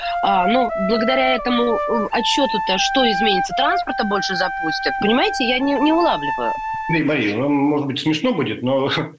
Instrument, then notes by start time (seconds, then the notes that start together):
flute
0.00 F5
0.68 E5
1.37 D5
2.10 A5
2.77 G5
3.49 F5
3.85 G5
5.58 A5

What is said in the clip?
А, ну, благодаря этому отчету-то что изменится? Транспорта больше запустят? Понимаете, я не, не улавливаю. Мария, ну, может быть, смешно будет, но